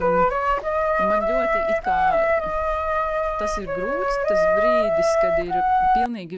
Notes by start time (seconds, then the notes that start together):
0.00 B4
0.30 C#5
0.62 D#5
1.20 E5
1.83 F#5
2.11 E5
2.40 D#5
3.66 C#5
4.24 D#5
4.82 E5
5.47 F#5